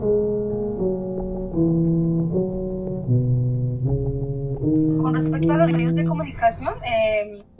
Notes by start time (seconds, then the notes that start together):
0.00 G#3
0.78 F#3
1.53 E3
2.32 F#3
3.07 B2
3.84 C#3
4.62 D#3
5.38 E3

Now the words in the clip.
Respecto a los medios de comunicación, eh,